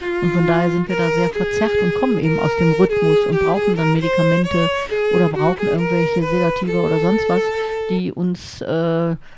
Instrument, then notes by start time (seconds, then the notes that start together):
violin
0.01 F4
0.87 A#4
1.33 G#4
2.22 A#4
2.89 G#4
3.33 G4
3.54 G#4
3.76 A#4
4.01 C5
4.44 C#5
4.89 G#4
5.34 F#4
5.58 G#4
5.78 A#4
6.21 B4
6.66 A4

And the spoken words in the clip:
Und von daher sind wir da sehr verzerrt und kommen eben aus dem Rhythmus und brauchen dann Medikamente oder brauchen irgendwelche Sedativa oder sonst was, die uns äh,